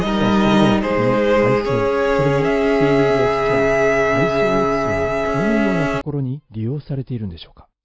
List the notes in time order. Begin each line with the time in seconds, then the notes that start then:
0.00 G3 D#4 A#4 D#5
0.82 G#3 G#4 C5
1.63 C#4 C#5
2.43 E5
3.24 C#3
5.25 C#4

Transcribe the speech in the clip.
さあ、それではこの海藻、それも seaweed extract、海藻エキスはどのようなところに利用されているんでしょうか